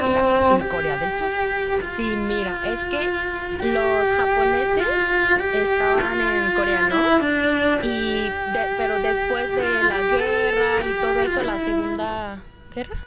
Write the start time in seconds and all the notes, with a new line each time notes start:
0.00 C4
0.60 G4
1.80 F4
3.59 G4
4.79 F4
5.39 G4
6.01 F4
6.90 E4
7.20 D4
7.81 G4
9.61 F4
9.91 G4
10.19 A4
10.81 G4
11.26 F4
11.43 E4